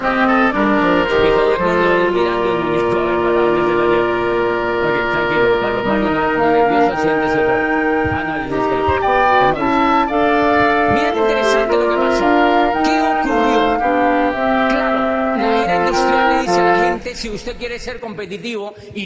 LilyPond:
<<
  \new Staff \with { instrumentName = "flute" } { \time 4/4 \tempo 4 = 113 dis''4 d''4 c''2 | d''1~ | d''2. dis''4 | f''4 g''2. |
ais''4 g''4 a''4 f''4~ | f''4 e''4 d''8 e''8 f''4 | g''4 f''2 e''4~ | e''4 f''4 g''4 f''4 | }
  \new Staff \with { instrumentName = "oboe" } { \time 4/4 g'8 a'8 ais'2 a'4 | ais'1~ | ais'1~ | ais'1~ |
ais'8. c''16 d''4 e''4 d''4~ | d''4 c''4 ais'2~ | ais'4 c''4 g'2~ | g'4 c''8 a'8 ais'4 a'4 | }
  \new Staff \with { instrumentName = "clarinet" } { \time 4/4 c'4 d'4 g'4 f'4~ | f'1~ | f'2. dis'4~ | dis'8 d'8 dis'2. |
g'4. fis'8 e'4 a'4~ | a'4. g'8 f'2 | dis'2 d'4 c'4~ | c'4. f'4 e'8 f'4 | }
  \new Staff \with { instrumentName = "bassoon" } { \time 4/4 c'4 g8 f8 dis4 f4 | ais,1~ | ais,2 ais8 gis8 g8 dis8 | ais4 dis2. |
dis'4 b4 cis'4 d'4~ | d'4 a4 ais8 c'8 d'4 | dis'4 a4 b4 c'4~ | c'4 a8 f8 c'4 f4 | }
>>